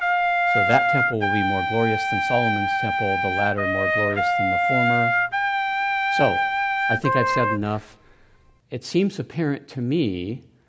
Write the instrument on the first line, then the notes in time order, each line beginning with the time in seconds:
trumpet
0.00 F5
1.20 G5
3.56 D#5
4.15 F5
5.31 G5
7.03 C5